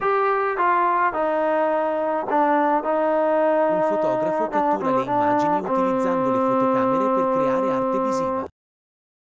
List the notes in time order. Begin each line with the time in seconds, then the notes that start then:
0.01 G4
0.57 F4
1.13 D#4
2.29 D4
2.83 D#4
4.51 D4
4.80 C4
5.06 D4
5.67 C4